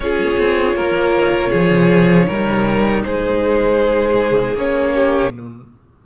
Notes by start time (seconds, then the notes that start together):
0.00 C#4 F4 G#4 C#5
0.38 C4
0.73 A#3 A#4
1.49 F3 G#4
2.27 G3 D#4 A#4
3.03 G#3 G#4 C5
4.55 A#3 C#4 C#5
4.94 G4